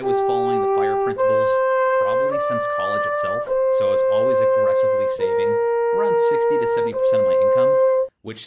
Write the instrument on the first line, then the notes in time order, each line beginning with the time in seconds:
horn
0.02 G4
1.16 C5
2.30 D5
3.47 C5
5.19 A#4
6.92 C5